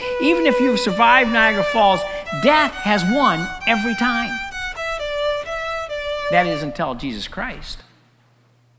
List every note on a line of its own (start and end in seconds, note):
0.00 0.87 B4
0.87 2.24 D5
2.26 2.71 E5
2.72 3.60 F#5
3.60 4.51 G5
4.51 4.74 F#5
4.76 4.99 E5
4.99 5.44 D5
5.45 5.88 E5
5.88 6.79 D5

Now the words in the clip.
Even if you've survived Niagara Falls, death has won every time. That is until Jesus Christ.